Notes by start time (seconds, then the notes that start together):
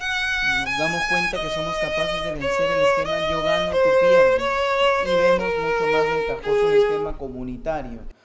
0.00 F#5
0.66 G#5
1.34 D#5
2.41 C#5
3.05 D#5
3.72 C5
4.38 C#5
5.05 C5
5.38 A#4
6.43 G#4